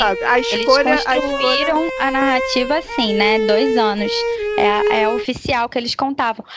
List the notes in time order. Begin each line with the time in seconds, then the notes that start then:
0.00 A#4
1.09 C5
1.28 C#5
1.75 C5
2.87 A#4
3.07 A4
3.97 A#4
4.37 G#4